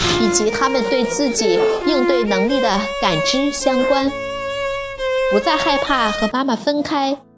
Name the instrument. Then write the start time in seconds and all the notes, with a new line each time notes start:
violin
0.01 F4
0.47 A#4
1.36 A4
1.81 F4
2.26 A#4
2.48 C5
2.70 C#5
3.60 C5
4.07 C#5
4.97 C5
5.42 C#5
5.85 D#5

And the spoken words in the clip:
以及他们对自己应对能力的感知相关。不再害怕和妈妈分开，